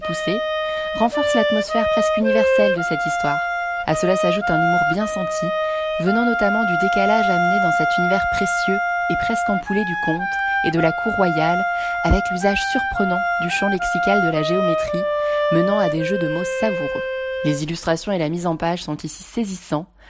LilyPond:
\new Staff \with { instrumentName = "clarinet" } { \time 4/4 \tempo 4 = 109 dis''2 d''4 dis''4 | c''4 f''2 dis''4 | f''4 dis''2 f''4~ | f''1~ |
f''4. gis''4 g''4 f''8~ | f''2~ f''8 g''4 f''8~ | f''8 g''8 f''4 dis''4 d''4~ | d''4 c''2. | }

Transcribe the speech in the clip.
poussé renforcent l'atmosphère presque universelle de cette histoire. À cela s'ajoute un humour bien senti, venant notamment du décalage amené dans cet univers précieux et presque empoulé du conte et de la cour royale, avec l'usage surprenant du champ lexical de la géométrie, menant à des jeux de mots savoureux. Les illustrations et la mise en page sont ici saisissants,